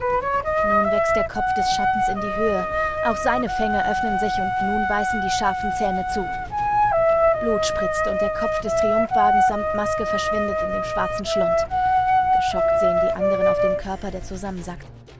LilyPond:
\new Staff \with { instrumentName = "flute" } { \time 4/4 \tempo 4 = 139 b'8 cis''8 dis''4 e''4 fis''4~ | fis''4 dis''2. | fis''1~ | fis''2. gis''4 |
e''4 dis''2. | e''4 fis''4 dis''2~ | dis''2 e''4 fis''4~ | fis''4 e''4. d''4. | }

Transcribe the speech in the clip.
Nun wächst der Kopf des Schattens in die Höhe, auch seine Fänge öffnen sich und nun beißen die scharfen Zähne zu. Blut spritzt und der Kopf des Triumphwagens samt Maske verschwindet in dem schwarzen Schlund. Geschockt sehen die anderen auf den Körper, der zusammensackt,